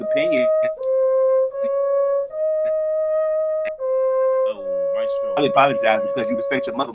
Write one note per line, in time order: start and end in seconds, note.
0.00 0.76 D#5
0.77 1.50 C5
1.50 2.26 C#5
2.29 3.78 D#5
3.78 4.54 C5
4.55 6.83 C#5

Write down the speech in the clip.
opinion. Oh, Maestro. I apologize because you respect your mother